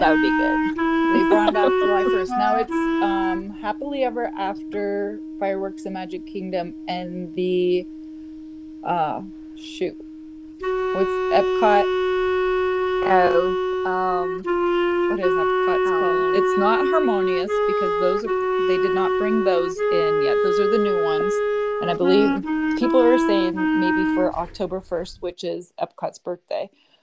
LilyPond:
\new Staff \with { instrumentName = "clarinet" } { \time 4/4 \tempo 4 = 79 dis'4 e'4 fis'4 b8 e'8~ | e'8 dis'2.~ dis'8~ | dis'1~ | dis'2 fis'2~ |
fis'2. f'4 | fis'2. gis'4 | fis'2 gis'2~ | gis'4 cis'8 dis'8 e'4 dis'4 | }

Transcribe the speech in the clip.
that would be good. They brought back July 1st. Now it's um happily ever after fireworks in Magic Kingdom and the uh shoot. What's Epcot? Oh, um, What is Epcot's Oh, called? man. It's not Harmonious because those are they did not bring those in yet. Those are the new ones. And I believe people are saying maybe for October 1st, which is Epcot's birthday.